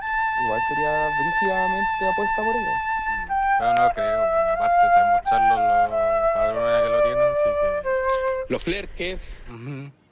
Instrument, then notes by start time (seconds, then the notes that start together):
flute
0.00 A5
3.28 G5
3.60 F5
3.95 E5
4.55 F5
5.25 G5
5.56 F5
5.89 E5
6.54 D5
7.83 C5